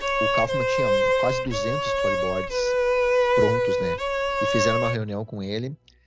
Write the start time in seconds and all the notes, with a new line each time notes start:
0.00 C#5
0.47 C5
1.50 C#5
2.49 B4
3.97 C#5